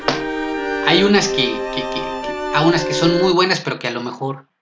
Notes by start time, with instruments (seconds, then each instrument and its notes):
0.00 cello D#4, viola G4, violin A#4 G5
0.56 cello D4
1.12 cello C4, violin D#5 A5
2.22 cello D4, viola F#4, violin D5
2.77 violin C5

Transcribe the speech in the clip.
Hay unas que, a unas que son muy buenas, pero que a lo mejor,